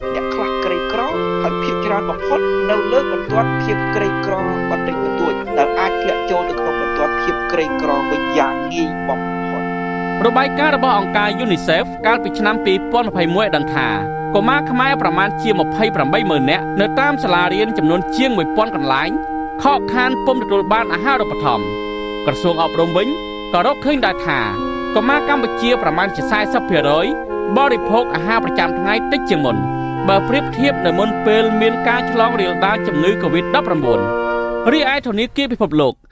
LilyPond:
<<
  \new Staff \with { instrumentName = "flute" } { \time 4/4 \tempo 4 = 55 dis''4 d''2 c''4~ | c''4 f''4 g''4. f''8~ | f''1 | g''1~ |
g''2 ais''4 gis''4~ | gis''2. g''4~ | g''4 gis''4 g''2 | f''2 c''4 d''4 | }
  \new Staff \with { instrumentName = "oboe" } { \time 4/4 c''2 b'4 g'4 | a'8 ais'8 c''4 d''4 c''4 | a'2. ais'4~ | ais'1~ |
ais'2. c''4~ | c''2 cis''2 | c''2.~ c''8 ais'8 | a'2. ais'4 | }
  \new Staff \with { instrumentName = "clarinet" } { \time 4/4 g'4 a'4 g'8 f'8 e'4 | c'4 f'2 e'4 | c'2. d'4 | dis'1~ |
dis'1~ | dis'2 f'2 | e'4 f'2 e'4 | c'2 f'2 | }
  \new Staff \with { instrumentName = "tuba" } { \time 4/4 c'4 f4 g4 c4 | f8 g8 a4 ais4 c'4 | f2. ais4 | dis1 |
dis'2 g4 gis4~ | gis2 cis'8 c'8 ais4 | c'8 ais8 gis8 ais8 c'4 c4 | f2. ais4 | }
>>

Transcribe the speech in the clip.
អ្នកខ្លះក្រីក្រហើយភាគច្រើនបំផុតនៅលើបន្ទាត់ភាពក្រីក្របន្តិចបន្តួចដែលអាចធ្លាក់ចូលទៅក្នុងបន្ទាត់ភាពក្រីក្រវិញយ៉ាងងាយបំផុត របាយការណ៍របស់អង្គការ UNICEF កាលពីឆ្នាំ 2021ដឹងថា កុមារខ្មែរប្រមាណជា28ម៉ឺននាក់នៅតាមសាលារៀនចំនួនជាង1000កន្លែង ខកខានពុំទទួលបានអាហារូបត្ថម្ភក្រសួងអប់រំវិញក៏រកឃើញដែរថាកុមារកម្ពុជាប្រមាណជា 40%បរិភោគអាហារប្រចាំថ្ងៃតិចជាងមុន បើប្រៀបធៀបនៅមុនពេលមានការឆ្លងរាលដាលជំងឺ Covid-19 រីឯធនាគារពិភពលោក